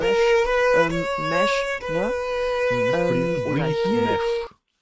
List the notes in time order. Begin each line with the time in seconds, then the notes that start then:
0.00 A#4
0.45 B4
0.90 C#5
1.80 B4
3.59 A#4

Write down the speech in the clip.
Brash ähm, Mesh, ne? Mhm. Ähm, oder hier Mesh.